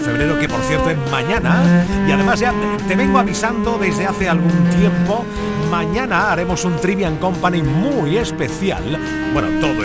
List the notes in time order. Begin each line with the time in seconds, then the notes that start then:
0.00 D4
0.47 C4
0.94 A#3
1.41 F3
1.85 G3
2.33 G#3
2.80 G3
3.29 G#3
4.22 F3
5.13 G#3
6.11 A#3
7.04 D#3
8.89 D#4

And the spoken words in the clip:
febrero, que por cierto es mañana, y además ya te vengo avisando desde hace algún tiempo, mañana haremos un Trivian Company muy especial, bueno, todo